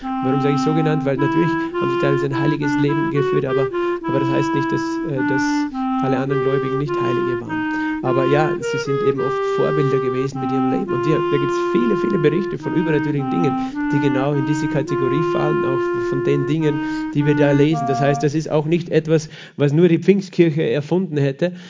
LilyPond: \new Staff \with { instrumentName = "clarinet" } { \time 4/4 \tempo 4 = 105 c'2 e'4 f'4 | e'8 d'8 e'8 fis'8 g'8 f'8 e'4~ | e'4 d'4 c'4 g'4 | f'4 dis'4 f'4 ais'8 gis'8 |
g'2 c'4 f'4~ | f'2 dis'4 c'4 | d'4 dis'4 f'2~ | f'4 dis'4 d'4 ais4 | }